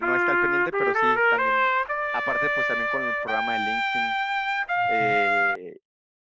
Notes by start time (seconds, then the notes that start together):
0.01 F4
0.72 G4
0.94 A4
1.16 A#4
1.38 C5
1.88 D5
3.27 G5
4.67 F5